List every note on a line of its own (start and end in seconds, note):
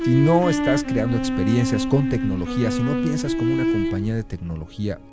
0.00 0.41 E4
0.43 0.83 D4
0.83 2.44 C4
2.44 3.25 B3
3.25 4.06 E4